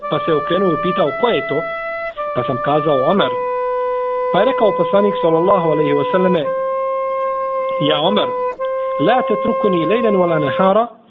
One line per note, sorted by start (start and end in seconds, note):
0.00 1.05 D5
1.05 2.12 E5
2.15 3.17 D5
3.17 6.38 B4
6.42 8.00 C5
8.00 8.54 B4
8.57 10.71 C5